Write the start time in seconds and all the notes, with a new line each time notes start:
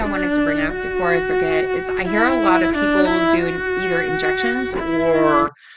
0.03 D4
0.69 F#4
2.05 E4
2.73 D4
3.05 E4
3.37 F#4
4.79 E4